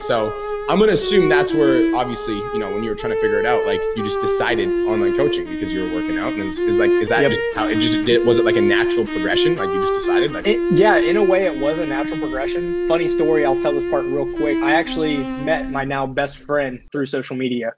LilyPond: \new Staff \with { instrumentName = "viola" } { \time 4/4 \tempo 4 = 121 gis'2 fis'4 e'4 | gis'2 a'2 | g'4 f'2 dis'4~ | dis'4~ dis'16 f'4 ais'4 dis'8.~ |
dis'16 f'2 dis'8 f'8 g'8.~ | g'16 f'8 dis'16 f'2 dis'4~ | dis'4 f'2.~ | f'4 e'4 c'2 | }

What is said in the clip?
So I'm going to assume that's where obviously, you know, when you were trying to figure it out, like you just decided online coaching because you were working out and is, is like, is that yep. just how it just did? Was it like a natural progression? Like you just decided like, it, yeah, in a way it was a natural progression. Funny story. I'll tell this part real quick. I actually met my now best friend through social media.